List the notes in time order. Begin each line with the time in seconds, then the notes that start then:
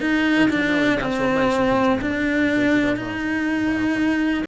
0.00 D#4
0.50 D4
1.01 C4
2.01 D4
2.96 D#4